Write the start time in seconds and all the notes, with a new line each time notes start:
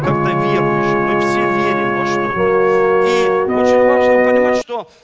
0.00 C#3 G#3 F4 C#5
2.30 F#3 A#3 F#4
3.46 B3 D#5